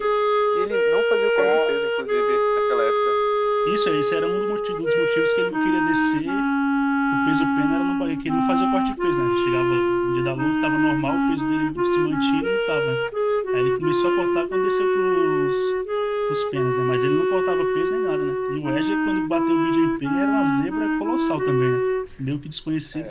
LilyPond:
\new Staff \with { instrumentName = "clarinet" } { \time 4/4 \tempo 4 = 87 gis'4 ais'2 gis'4~ | gis'2. ais'4 | dis'4 cis'2. | c'4 f'2 dis'4 |
cis'8 dis'8 f'8 cis'8 ais'4 gis'8 fis'8 | f'4 fis'2 gis'4 | fis'2. dis'4 | e'4 cis'4 dis'8 e'8 fis'4 | }